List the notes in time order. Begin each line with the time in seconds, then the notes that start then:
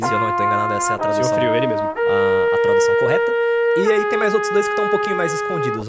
0.03 F4
0.99 D#4
1.95 A#4
3.85 G#4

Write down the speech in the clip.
Se eu não estou enganado, essa é a tradução. Senhor Frio, ele mesmo. A, a tradução correta. E aí tem mais outros dois que estão um pouquinho mais escondidos.